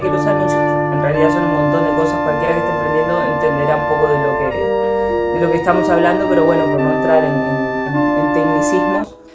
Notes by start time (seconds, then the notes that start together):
0.00 D3 D4 F4 D5
1.10 D4 F4 D5 A5
2.25 A#3
3.94 A3
4.50 G3 A#3 A#5
5.08 F4
5.66 D#4 G4 D#5
6.24 D4
6.77 C4 A5
7.92 D4 F4 D5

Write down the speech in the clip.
que los anuncios. En realidad son un montón de cosas. Cualquiera que esté emprendiendo entenderá un poco de lo que, de lo que estamos hablando, pero bueno, por no entrar en, en tecnicismos,